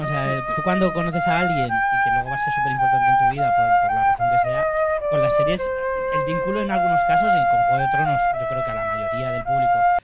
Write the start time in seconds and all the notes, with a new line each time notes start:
0.01 D#5
1.12 F5
1.68 G5
2.25 G#5
2.77 G5
3.36 F5
3.88 G5
4.18 F5
4.43 D#5
5.00 D5
5.58 C5
6.68 F5
7.77 G5
8.05 F5
8.32 E5
9.44 F5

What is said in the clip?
O sea, tú cuando conoces a alguien y que luego va a ser súper importante en tu vida, por, la razón que sea, con las series, el vínculo en algunos casos, y con Juego de Tronos, yo creo que a la mayoría del público